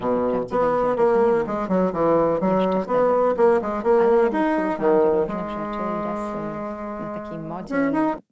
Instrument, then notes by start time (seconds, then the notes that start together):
bassoon
0.00 B2
0.50 B3
0.96 A#3
1.46 G#3
1.68 F#3
1.92 E3
2.40 F#3
2.86 B3
3.36 A#3
3.61 G#3
3.83 A#3
4.31 D#4
4.79 D#3
5.27 G#3
7.69 C#4
7.92 D#4